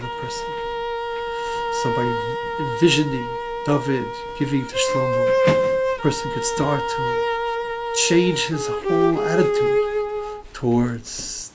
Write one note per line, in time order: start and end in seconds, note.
0.00 4.72 A#4
4.72 5.98 C5
5.98 8.50 A#4
8.51 8.82 G#4
8.83 9.15 G4
9.15 10.42 G#4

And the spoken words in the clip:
the person. So by envisioning David giving to Shlomo, a person could start to change his whole attitude towards